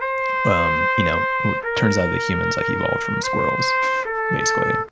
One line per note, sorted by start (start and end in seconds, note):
0.00 1.62 C5
1.63 3.23 A#4
3.23 4.04 C5
4.05 4.86 A4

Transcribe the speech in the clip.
um, you know, turns out that humans like evolved from squirrels, basically.